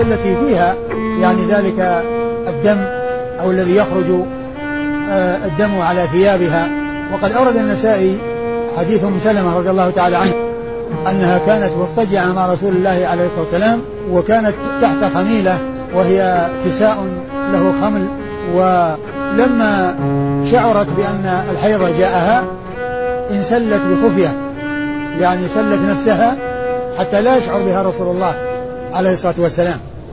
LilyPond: \new Staff \with { instrumentName = "double bass" } { \time 4/4 \tempo 4 = 66 ais4 a4 ais4 b4 | c'4 d'4 dis'4 d'4 | c'4 ais4 gis4 ais4 | dis2 gis2 |
cis'4 c'8 ais8 c'4 cis'4 | gis4 cis'4 cis4 fis8 gis8 | ais8 fis8 b4 cis'4 d'4 | cis'4 b4 ais4 b4 | }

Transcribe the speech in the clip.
التي فيها يعني ذلك الدم أو الذي يخرج الدم على ثيابها. وقد أورد النسائي حديث أم سلمة رضي الله تعالى عنه أنها كانت مضطجعة مع رسول الله عليه الصلاة والسلام وكانت تحت خميلة وهي كساء له خمل. ولما شعرت بأن الحيض جاءها انسلت بخفية يعني سلت نفسها حتى لا يشعر بها رسول الله عليه الصلاة والسلام.